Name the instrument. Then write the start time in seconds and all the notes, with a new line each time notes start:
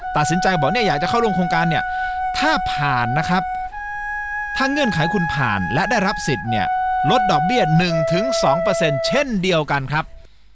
flute
0.00 F#5
3.71 G#5
6.44 F#5
7.87 E5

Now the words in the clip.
ตัดสินใจบอกเนี่ยอยากจะเข้าร่วมโครงการเนี่ยถ้าผ่านนะครับถ้าเงื่อนไขคุณผ่านและได้รับสิทธิ์เนี่ย ลดดอกเบี้ย1ถึง 2%เช่นเดียวกันครับ